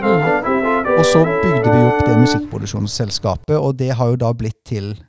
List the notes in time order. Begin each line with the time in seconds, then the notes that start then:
0.00 A3 C4 A4 F5
0.23 B3 D4
0.42 C4 E4 G4 E5
0.63 F4 A4
0.84 B3 G4 B4 D5
1.22 C#4 E4 A4 E5
1.61 D4 F#5